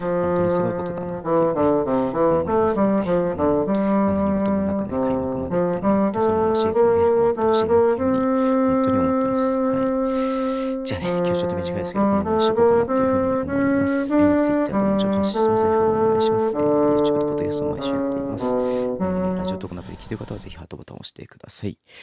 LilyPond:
\new Staff \with { instrumentName = "bassoon" } { \time 4/4 \tempo 4 = 98 f2 e8 d8 c8 e8 | a8 g8 f8 d8 g2 | c4 f8 g8 a4 ais4 | a8 ais8 c'2.~ |
c'2 f4. g8 | a8 ais8 c'4 cis'4 d'4 | g4 a2 d4~ | d4 cis4 b,4 fis4 | }